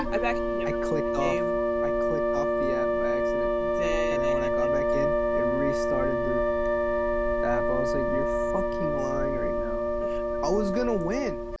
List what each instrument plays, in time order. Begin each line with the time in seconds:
0.00 bassoon A#3, clarinet F4, oboe D5, flute A#5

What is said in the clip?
I've actually never I clicked off. game. I clicked off the app by accident. Dang. And then when I got back in, it restarted the, the app. I was like, "You're fucking lying right now." I was gonna win.